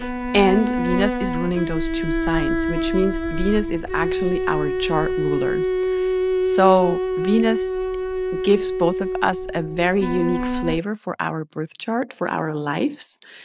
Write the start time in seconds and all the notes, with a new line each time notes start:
0.00 B3
1.55 E4
3.88 F#4
9.99 B3